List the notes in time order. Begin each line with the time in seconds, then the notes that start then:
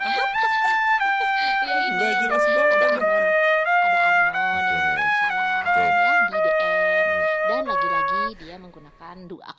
0.00 G5
0.33 A5
0.99 G5
1.67 F#5
2.30 D5
3.00 D#5
3.65 F5
4.33 F#5
4.97 G#5
5.30 F#5
5.65 F5
6.32 D#5
7.65 C#5